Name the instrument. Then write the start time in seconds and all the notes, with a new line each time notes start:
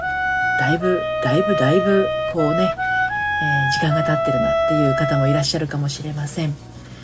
clarinet
0.00 F#5
0.79 D#5
2.36 E5
2.76 F#5
3.09 G#5
3.88 E5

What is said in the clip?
だいぶだいぶだいぶこうねえー、時間が経ってるなっていう方もいらっしゃるかもしれません、